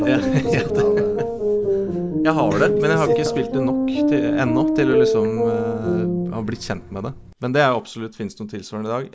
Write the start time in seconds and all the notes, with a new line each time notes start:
0.00 D4
0.20 C4
0.44 A#3
0.69 G#3
1.15 A#3
1.38 G#3
1.63 G3
1.87 F3
2.10 D#3
2.56 G#3
3.05 A#3
3.51 C4
3.95 D4
4.45 D#4
4.90 A3
5.36 A#3
5.83 F3